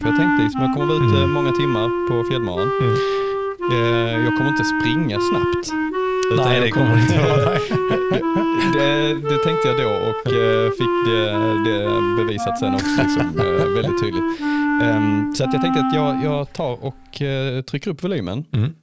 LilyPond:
\new Staff \with { instrumentName = "clarinet" } { \time 4/4 \tempo 4 = 117 d'4 c'8 f'2~ f'8~ | f'4 g'2 f'4 | dis'2 f'4 dis'8 fis'8~ | fis'4 dis'4 gis'4 fis'4 |
e'2 a'2 | g'4 f'4 e'4 f'4 | ais8 c'8 d'4 g'4 f'8 e'8 | d'2 c'2 | }